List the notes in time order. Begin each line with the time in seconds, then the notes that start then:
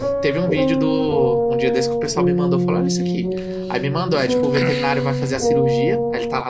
0.00 C#4
0.56 C4
1.10 A#3
2.15 F3
3.22 F#3
4.26 B3
5.41 A#3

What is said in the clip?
Teve um vídeo do um dia desse que o pessoal me mandou, falou, olha isso aqui. Aí me mandou, é tipo, o veterinário vai fazer a cirurgia, aí ele tá lá